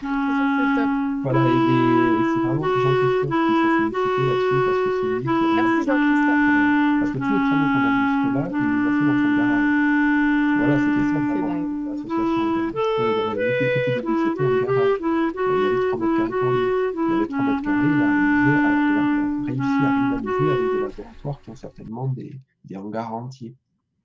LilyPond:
\new Staff \with { instrumentName = "clarinet" } { \time 4/4 \tempo 4 = 92 cis'2 e'2 | fis'4 e'4 fis'2 | e'4 d'2 cis'4~ | cis'4 d'2.~ |
d'2~ d'8 e'4 a'8~ | a'8 b'4 e'8 fis'8 g'8 e'8 fis'8~ | fis'8 e'8 fis'4 e'8 cis'8 d'4~ | d'2 cis'4 fis'4 | }